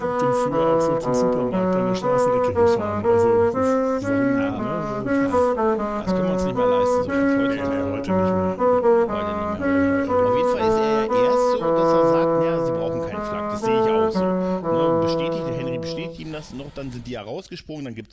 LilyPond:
\new Staff \with { instrumentName = "bassoon" } { \time 4/4 \tempo 4 = 119 b4 e4 b,4 fis4 | b4 ais8 gis8 ais4 c'4 | cis'4 gis4 cis'8 b8 a8 gis8 | fis4 b4 cis'4 cis4 |
fis4 b8 ais8 gis4 cis'4 | b4 a4 b4 e4~ | e2 gis4 a4 | fis4 e2. | }